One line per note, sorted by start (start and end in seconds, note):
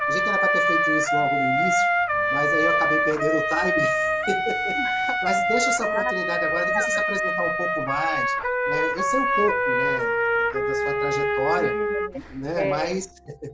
0.00 1.05 D5
1.06 2.08 F5
2.08 3.13 D5
3.19 4.22 D#5
4.22 5.26 F#5
5.26 5.78 F5
5.81 7.87 D#5
7.87 8.39 C#5
8.43 8.95 B4
8.97 9.47 C#5
9.47 9.99 B4
9.99 10.51 A#4
10.54 12.12 G#4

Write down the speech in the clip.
A gente era para ter feito isso logo no início, mas aí eu acabei perdendo o time. mas deixa essa oportunidade agora de você se apresentar um pouco mais. Né? Eu sei um pouco, né, da, da sua trajetória, né? É. Mas